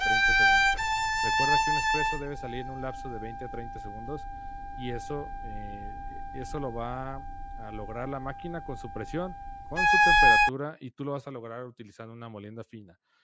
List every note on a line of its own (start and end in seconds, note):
0.00 0.75 G5
0.77 2.25 A5
2.25 9.75 G5
9.76 10.49 G#5